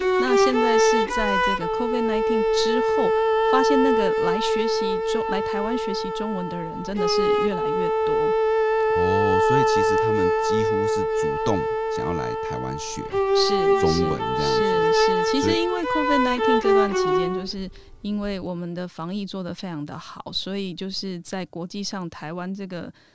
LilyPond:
\new Staff \with { instrumentName = "violin" } { \time 4/4 \tempo 4 = 110 fis'8 g'8 a'4 b'4 a'4~ | a'1~ | a'1~ | a'8. gis'4 a'2~ a'16~ |
a'1~ | a'1 | g'2 a'2~ | a'4 b'4 a'8 g'8 fis'4 | }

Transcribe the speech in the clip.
那现在是在这个 COVID-19 之后，发现那个来学习中来台湾学习中文的人真的是越来越多。哦，所以其实他们几乎是主动想要来台湾学是中文这样子。是是，是，其实因为 COVID nineteen 这段期间，就是因为我们的防疫做得非常的好，所以就是在国际上台湾这个